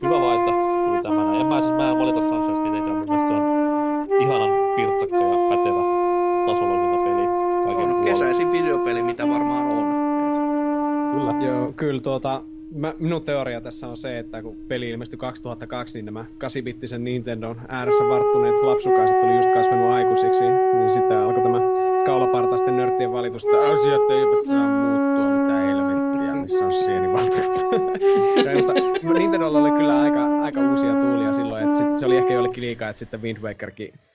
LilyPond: \new Staff \with { instrumentName = "saxophone" } { \time 4/4 \tempo 4 = 59 f'4 dis'2 d'4 | g'4 f'2.~ | f'4 d'2~ d'8 dis'8~ | dis'1~ |
dis'4. gis'4 fis'4.~ | fis'2. gis'4 | cis'2 fis'4. g'8 | fis'8 e'8 d'4 cis'4 d'8 fis'8 | }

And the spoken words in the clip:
hyvä vaan, että tuli tämä näin. En mä siis mä en valita Sunshine mitenkään, mun mielestä se on ihanan pirtsakka ja pätevä tasoloikintapeli kaiken on, puolin. kesäisin videopeli, mitä varmaan on. Et. Kyllä. Joo, kyllä tuota, mä, minun teoria tässä on se, että kun peli ilmestyi 2002, niin nämä 8-bittisen Nintendon ääressä varttuneet lapsukaiset oli just kasvanut aikuisiksi, niin sitten alkoi tämä kaulapartaisten nörttien valitus, että asiat eivät saa muuttua, mitä helvettiä, missä on sienivaltakunta. mutta Nintendolla oli kyllä aika, aika uusia tuulia silloin, että sit, se oli ehkä jollekin liikaa, että sitten Wind Wakerkin